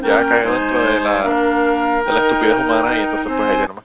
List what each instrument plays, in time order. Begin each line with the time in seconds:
0.00 bassoon A#3, clarinet C#4, oboe A#4, flute G5
0.41 bassoon G#3, clarinet D#4, oboe C5, flute G#5
1.21 bassoon A#3, clarinet D4, oboe A#4, flute F5
2.04 bassoon D#3, clarinet D#4, flute G5
2.84 bassoon D#4
3.26 bassoon C4, oboe C5, flute G#5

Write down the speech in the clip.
ya ha caído dentro de la de la estupidez humana y entonces pues ahí tenemos